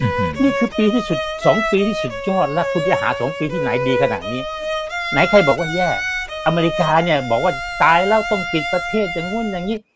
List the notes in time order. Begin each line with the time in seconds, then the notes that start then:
0.00 B4
0.35 C#5
0.71 D#5
1.40 E5
1.77 D#5
2.09 C#5
3.49 B4
4.21 D#5
4.89 F5
5.57 F#5
6.28 D#5
6.96 F5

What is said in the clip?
นี่คือปีที่สุดสองปีที่สุดยอดแล้วคุณจะหาสองปีที่ไหนดีขนาดนี้ไหนใครบอกว่าแย่อเมริกาเนี่ย บอกว่าตายแล้วต้องปิดประเทศอย่างงู้นอย่างนี้